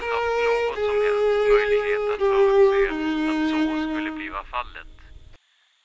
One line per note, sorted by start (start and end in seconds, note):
0.00 0.72 A#4
0.75 2.19 G#4
2.19 2.88 G4
2.88 4.33 D#4